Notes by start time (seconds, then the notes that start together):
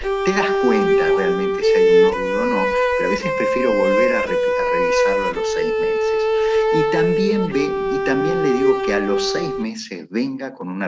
0.02 G4
1.61 A4
2.12 B4
3.21 C5
4.26 B4
5.34 A4
7.51 G4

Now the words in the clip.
Te das cuenta realmente si hay un nódulo o no, pero a veces prefiero volver a, a revisarlo a los seis meses. Y también, ve, y también le digo que a los seis meses venga con una